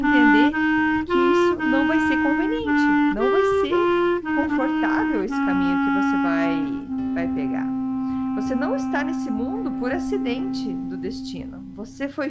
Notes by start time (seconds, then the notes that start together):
0.01 D4
0.50 D#4
1.07 F4
1.56 D#4
2.63 D4
3.17 G4
3.68 F4
4.21 D#4
4.48 D4
4.57 D#4
5.28 C#4
6.82 C4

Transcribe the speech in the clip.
entender que isso não vai ser conveniente, não vai ser confortável esse caminho que você vai vai pegar. Você não está nesse mundo por acidente do destino. Você foi